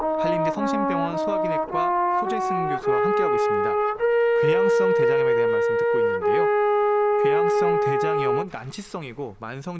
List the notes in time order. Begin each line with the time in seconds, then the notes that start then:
0.00 D#4
0.56 C#4
1.11 D#4
1.68 F4
2.25 F#4
2.82 G#4
3.99 A#4
6.21 G#4